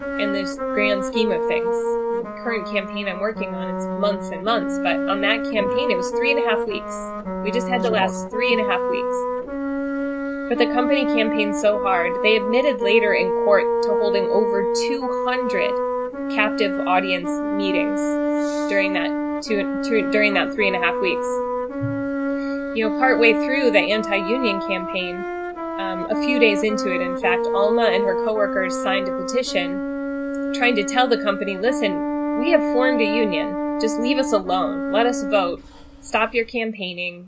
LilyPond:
\new Staff \with { instrumentName = "bassoon" } { \time 4/4 \tempo 4 = 54 cis'8 c'8 ais4 gis4 fis4 | cis'4 b8 ais8 gis8 fis4 b8~ | b8 cis'4 d'4 b4 ais8~ | ais4. b4 cis'4 d'8~ |
d'4. cis'4 b4 cis'8~ | cis'8 d'4 e'4 f'8 e'8 d'8 | c'8 ais4 c'4 cis'4.~ | cis'8 d'2~ d'8 cis'4 | }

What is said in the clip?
in this grand scheme of things. The current campaign I'm working on, it's months and months, but on that campaign it was three and a half weeks. We just had That's to last three and a half weeks. But the company campaigned so hard, they admitted later in court to holding over 200 captive audience meetings during that two, two during that three and a half weeks. You know, partway through the anti-union campaign, um, a few days into it, in fact, Alma and her coworkers signed a petition trying to tell the company, "Listen, we have formed a union. Just leave us alone. Let us vote. Stop your campaigning.